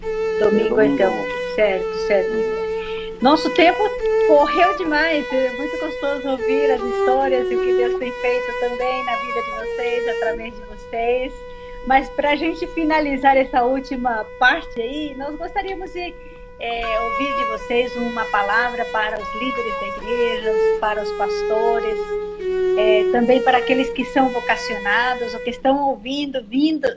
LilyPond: \new Staff \with { instrumentName = "viola" } { \time 4/4 \tempo 4 = 75 a'4 b'4 a'2 | b'4 a'8 d''8 b'2 | a'8 g'8 fis'4 b'4 cis''4 | ais'4 b'2.~ |
b'1~ | b'4 cis''4 b'2 | cis''4 b'8 a'8 gis'2 | fis'4 ais'4 b'2 | }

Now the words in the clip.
Domingo, é então. Certo, certo. Nosso tempo correu demais. É muito gostoso ouvir as histórias e o que Deus tem feito também na vida de vocês, através de vocês. Mas para a gente finalizar essa última parte aí, nós gostaríamos de é, ouvir de vocês uma palavra para os líderes da igrejas, para os pastores, é, também para aqueles que são vocacionados ou que estão ouvindo, vindo,